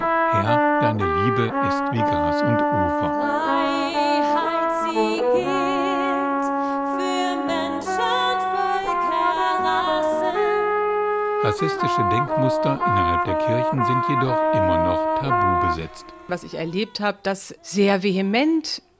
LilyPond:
\new Staff \with { instrumentName = "trombone" } { \time 4/4 \tempo 4 = 122 e'4 d'4 g'4 cis'4 | d'2. cis'4 | d'4 e'4 a8 b8 cis'4~ | cis'1 |
fis'2 f'4 fis'4 | dis'4 gis'2~ gis'8 g'8 | f'4 dis'4 f'4 dis'4 | f'4 dis'2 f'4 | }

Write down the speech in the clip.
Herr, deine Liebe ist wie Gras und Ufer. Freiheit, sie gilt für Menschen, Völker, Rassen. Rassistische Denkmuster innerhalb der Kirchen sind jedoch immer noch tabu besetzt. Was ich erlebt habe, dass sehr vehement